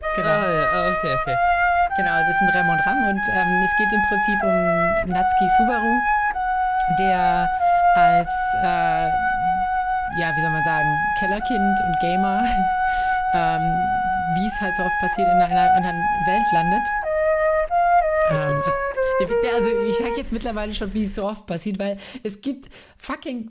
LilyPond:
\new Staff \with { instrumentName = "flute" } { \time 4/4 \tempo 4 = 95 dis''2 f''4 g''4~ | g''4 gis''2 e''4 | fis''4 gis''4 fis''2 | f''4 fis''2. |
gis''2 fis''2~ | fis''2. gis''4 | f''8 fis''8 gis''2 dis''4 | f''8 dis''8 cis''4 c''8 ais'4. | }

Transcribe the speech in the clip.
Genau. Ah, ja, ah, okay, okay. Genau, das sind Rem und Ram und ähm, es geht im Prinzip um Natsuki Subaru, der als, äh, ja, wie soll man sagen, Kellerkind und Gamer, ähm, wie es halt so oft passiert, in einer anderen Welt landet. Ähm, also ich sag jetzt mittlerweile schon, wie es so oft passiert, weil es gibt fucking